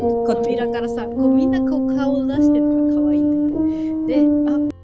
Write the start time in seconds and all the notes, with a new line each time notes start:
0.00 A#3
1.16 C4
2.34 D4
3.54 D#4
4.11 D4